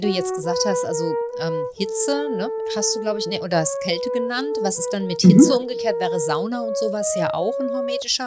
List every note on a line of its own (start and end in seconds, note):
0.02 0.43 F#4
0.43 0.86 B4
0.86 1.29 A#4
1.29 1.72 B4
1.77 3.50 A4
3.50 3.91 C#5
3.91 4.34 B4
4.35 4.75 A4
4.75 4.96 B4
4.99 5.20 A#4
5.23 5.62 B4
5.62 6.49 A#4
6.51 6.94 C#5
6.94 7.38 D#5
7.38 8.02 C#5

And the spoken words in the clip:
du jetzt gesagt hast, also ähm, Hitze, ne, hast du, glaube ich, ne, oder hast Kälte genannt. Was ist dann mit Hitze mhm. umgekehrt? Wäre Sauna und sowas ja auch ein hormetischer